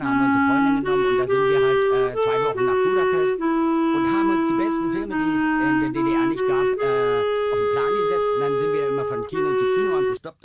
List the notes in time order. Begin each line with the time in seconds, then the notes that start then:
0.00 C#4
0.82 F#4
1.26 G4
2.12 A4
2.54 F#4
3.37 E4
5.07 D#4
5.92 E4
6.34 F#4
6.76 G#4
9.31 F#4